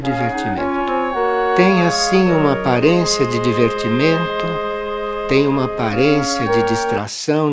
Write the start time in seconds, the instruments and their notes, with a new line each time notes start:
0.00 bassoon C#3, clarinet C#4, oboe G#4, flute F5
0.29 clarinet D#4, flute F#5
0.55 bassoon C#4, clarinet F4, oboe C#5, flute G#5
0.86 bassoon C4
1.12 bassoon A#3, clarinet F#4, flute F#5
1.68 bassoon G#3, clarinet G#4, flute F5
2.22 bassoon F#3, clarinet A#4, flute D#5
2.78 bassoon G#3, clarinet G#4, oboe C5
5.89 bassoon C#4, oboe C#5, flute F5
6.44 bassoon A#3, clarinet A#4, flute G5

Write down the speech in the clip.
divertimento. Tem assim uma aparência de divertimento, tem uma aparência de distração,